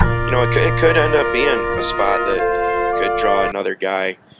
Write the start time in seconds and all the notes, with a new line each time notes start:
0.00 A#2 F4 A#4 D5
1.17 A#3
1.75 D#5
2.35 A3 C5 F5
2.91 D5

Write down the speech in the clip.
You know, it could, it could end up being a spot that could draw another guy.